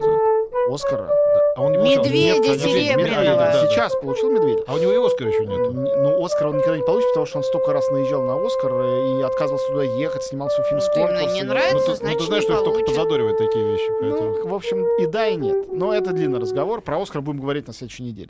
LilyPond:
\new Staff \with { instrumentName = "horn" } { \time 4/4 \tempo 4 = 115 a'4 b'8 cis''8 d''4 cis''4 | a'4 b'8 c''8 d''4. c''16 b'16 | a'4 b'4 a'8 b'8 cis''4 | d''8 c''8 b'4 c''2~ |
c''1 | d''2 c''4 ais'8 a'8~ | a'1 | ais'4 a'8 g'8 fis'2 | }